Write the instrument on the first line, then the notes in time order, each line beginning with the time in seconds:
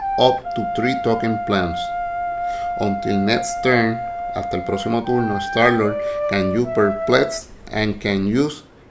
flute
0.00 G5
0.43 F5
5.03 G5
5.80 D5
6.62 E5